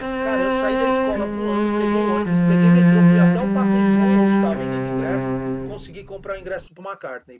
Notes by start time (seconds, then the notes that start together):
0.00 C4
1.15 G#3
2.25 F3
3.39 G3
4.54 C3